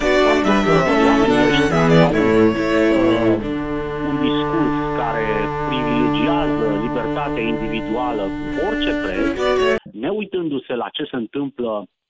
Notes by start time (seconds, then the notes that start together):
0.00 B3 D4 F#4 D5
0.21 A3
0.44 G3 B4 E5
0.64 E3 G4
0.85 A3 C#4 A4
1.27 D3 D4 F#5
1.50 C#4
1.69 E3 B3 G#4 E5
1.88 D5
2.11 A2 A3 E4 C#5
2.54 A3 E4 A4
2.96 A2
3.39 D3 D4 F#5
8.52 D4
9.14 C#4 E4
9.34 B3 F#4 D5
9.57 A3 C#5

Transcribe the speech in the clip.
Faptul că oamenii ăștia au uh, un discurs care privilegiază libertatea individuală cu orice preț, neuitându-se la ce se întâmplă